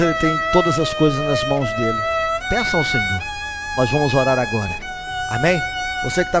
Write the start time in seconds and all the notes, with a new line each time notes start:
0.00 E5
0.79 D#5
1.61 E5
2.40 F#5
3.20 G#5
4.81 F#5